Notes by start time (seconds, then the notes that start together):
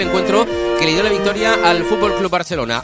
0.00 A3 C4 C5 F5
0.23 D#5
0.44 A#3 F4 A#4 D5
0.90 A3 G4 D#5
1.16 G3
1.36 A3 F4 C5 F5
1.80 A#3 A#4 D5